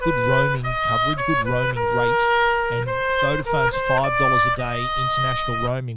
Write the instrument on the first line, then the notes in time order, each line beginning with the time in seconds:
oboe
0.00 B4
0.63 D#5
1.16 C#5
1.45 B4
1.75 A#4
2.86 C5
3.45 A#4
3.72 C5
4.02 D5
4.57 D#5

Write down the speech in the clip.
good roaming coverage, good roaming rate. And Vodafone's $5 a day international roaming,